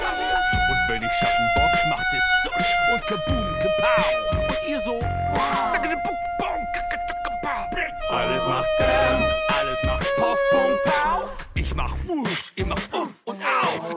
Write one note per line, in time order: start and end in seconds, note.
0.00 1.00 F#5
1.01 1.97 F5
1.97 2.47 F#5
2.50 3.00 F5
3.01 5.01 D#5
5.01 8.00 F5
8.00 10.00 D#5
10.02 11.02 C#5